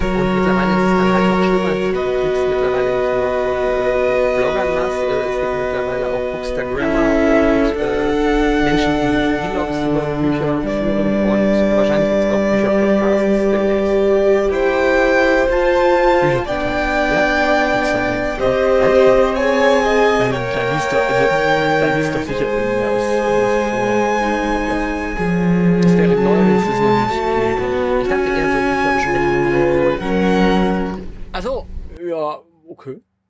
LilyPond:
<<
  \new Staff \with { instrumentName = "violin" } { \time 4/4 \tempo 4 = 62 cis''2 dis''2~ | dis''2. e''4 | fis''2. d''4~ | d''2. g''4 |
a''4 g''2 dis''4 | gis''4 g''2 gis''4~ | gis''2. a''4~ | a''4 gis''2 fis''4 | }
  \new Staff \with { instrumentName = "violin" } { \time 4/4 ais'2 b'2~ | b'2. a'4~ | a'2. b'4~ | b'2. c''4~ |
c''4 d''2 c''4 | cis''8 dis''8 cis''2 c''4~ | c''2 cis''2~ | cis''2~ cis''8 b'8 ais'4 | }
  \new Staff \with { instrumentName = "viola" } { \time 4/4 fis'1~ | fis'2. e'4 | d'1~ | d'4 g'2. |
f'4 d'2 g'4 | gis'4 ais'2 gis'4~ | gis'4 dis'4 gis'2 | fis'2 f'4 cis'4 | }
  \new Staff \with { instrumentName = "cello" } { \time 4/4 fis2 b2~ | b2. cis'4 | d'2 d4 g4~ | g2. e'4 |
f'4 b2 c'4~ | c'4 ais4 dis4 gis4~ | gis2 f4 fis8 gis8 | a8 b8 cis'4 cis4 fis4 | }
>>